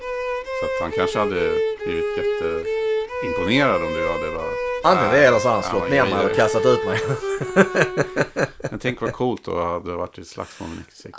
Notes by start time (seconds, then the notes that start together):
0.00 B4
0.44 C5
0.90 A4
1.11 G#4
1.33 A4
1.79 G#4
2.64 A4
3.08 B4
3.50 C5
4.38 B4
4.81 C5
5.71 B4
6.13 A4
7.20 G4
7.41 F#4